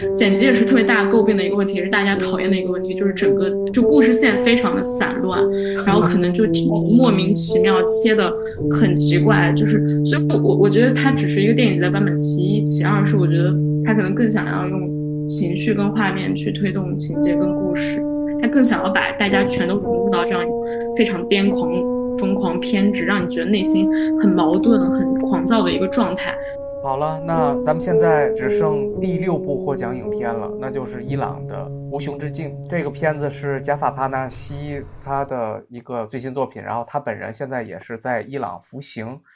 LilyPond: \new Staff \with { instrumentName = "tuba" } { \time 4/4 \tempo 4 = 56 g2 fis4 g8 a8 | b4 g8 f8 e4 a4 | d1~ | d1 |
d'4. cis'8 b8 ais4. | b2 dis'4 c'4 | cis'4. b8 a8 gis8 fis4 | gis4 cis2. | }